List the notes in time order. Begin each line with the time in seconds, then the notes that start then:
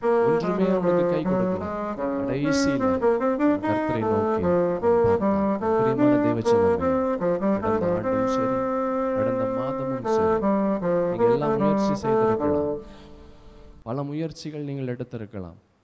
0.02 A#3
0.41 G#3
0.59 F#3
0.81 F3
1.23 F#3
1.59 G#3
1.96 C#3
2.42 C#4
2.78 C4
3.00 A#3
3.19 C4
3.37 D4
3.62 D#4
3.99 A3
4.41 F3
4.80 A#3
5.19 G3
5.60 A3
5.95 D4
6.43 A#3
6.78 C4
7.19 F3
7.39 G3
7.61 A3
7.80 F3
8.02 C4
10.03 A3
10.40 G3
10.80 F3
11.17 A#3
11.41 A3
11.58 G3
12.02 A3
12.37 D3